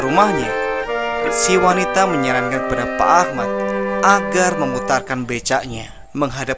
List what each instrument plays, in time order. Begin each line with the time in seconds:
0.00 bassoon D#4, cello G4, saxophone A#4, trumpet G5
0.43 cello A4, saxophone C5
0.83 bassoon A#3, cello A#4, saxophone D5, trumpet F5
1.27 cello G#4
1.69 bassoon B3, cello G4, trumpet G5
2.09 trumpet F5
2.50 bassoon C4, trumpet D#5
2.98 saxophone C5
3.34 bassoon G3, saxophone B4, trumpet D5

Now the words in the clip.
rumahnya, si wanita menyarankan kepada Pak Ahmad agar memutarkan becaknya menghadap